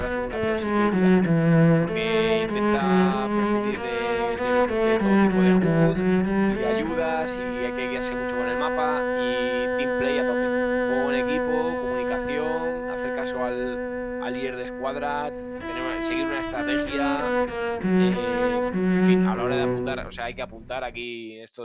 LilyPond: \new Staff \with { instrumentName = "cello" } { \time 4/4 \tempo 4 = 96 b8 a8 gis8 fis8 e4 a4 | gis8 fis8 gis4 ais4 b8 a8 | g8 fis8 e8 fis8 g8 a8 b4~ | b1~ |
b1~ | b1~ | b4 e'4. d'8 cis'8 b8 | ais8 fis8 b4 fis4 b,4 | }